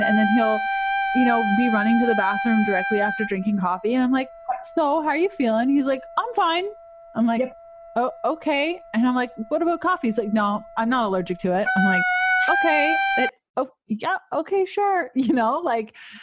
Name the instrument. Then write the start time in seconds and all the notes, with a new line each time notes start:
trumpet
0.00 G5
3.33 E5
11.64 F#5
12.47 G5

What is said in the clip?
And then he'll, you know, be running to the bathroom directly after drinking coffee. And I'm like, so how are you feeling? He's like, I'm fine. I'm like, yep. oh, okay. And I'm like, what about coffee? He's like, no, I'm not allergic to it. I'm like, okay, it, oh yeah okay sure you know like